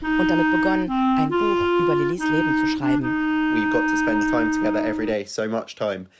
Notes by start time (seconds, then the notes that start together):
0.01 D#4
0.87 C4
1.29 F4
2.17 D#4
2.79 D4
3.00 D#4